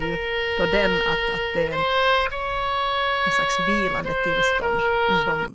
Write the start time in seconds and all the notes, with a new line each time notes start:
0.00 A#4
1.71 C5
2.30 C#5
4.04 C5
4.61 A#4